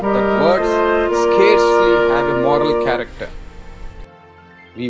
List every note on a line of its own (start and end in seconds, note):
0.00 0.55 G3
0.00 0.56 G4
0.00 0.56 A#4
0.00 1.10 D#5
0.56 1.08 A3
0.56 3.04 F4
0.56 1.10 C5
1.08 3.01 A#3
1.08 3.02 A#4
1.08 3.03 D5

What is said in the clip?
that words scarcely have a moral character. We